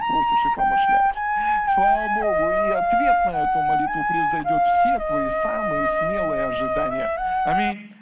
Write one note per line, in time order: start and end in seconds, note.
0.00 0.55 A#5
0.57 1.12 G5
1.15 1.68 G#5
1.68 1.94 G5
1.94 2.21 G#5
2.21 2.74 D#5
2.74 3.29 F5
3.31 3.86 F#5
3.86 4.41 G#5
4.44 4.97 F5
4.97 6.90 D#5
6.90 7.17 E5
7.17 7.72 F#5